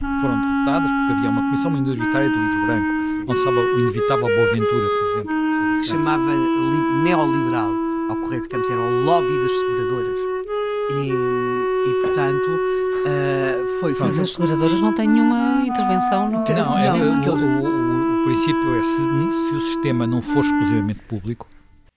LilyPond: \new Staff \with { instrumentName = "clarinet" } { \time 4/4 \tempo 4 = 92 cis'2. dis'4~ | dis'4 fis'4 gis'8 ais'8 gis'4 | dis'4 e'2.~ | e'4 fis'2. |
gis'4 fis'2.~ | fis'2 e'4 d'8 cis'8 | b4 a8 b8 cis'8 d'8 e'4~ | e'2. d'4 | }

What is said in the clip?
foram derrotadas porque havia uma comissão minoritária do livro branco, Sim. onde estava o inevitável Boaventura, por exemplo. Que chamava neoliberal ao Correio de Campos, era o lobby das seguradoras. E, e, portanto uh, foi, foi. Mas as seguradoras não têm nenhuma intervenção no. Não, é, o, o, o, o, princípio é se, se o sistema não for exclusivamente público,